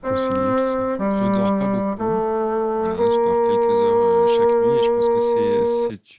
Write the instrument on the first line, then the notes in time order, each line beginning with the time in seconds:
bassoon
0.03 C4
0.98 G3
1.98 A3
2.96 A#3